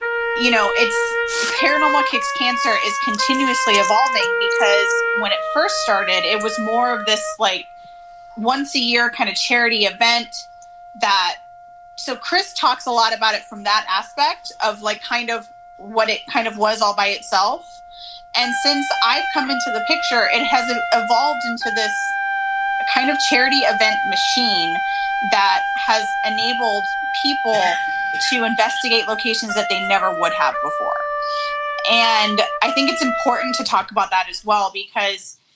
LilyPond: \new Staff \with { instrumentName = "trumpet" } { \time 4/4 \tempo 4 = 57 ais'4. c''8 cis''4 c''4 | ais'4 dis''2 f''4~ | f''1~ | f''1~ |
f''4. g''4 f''4.~ | f''8 g''2.~ g''8~ | g''1 | f''8 dis''8 d''2 e''4 | }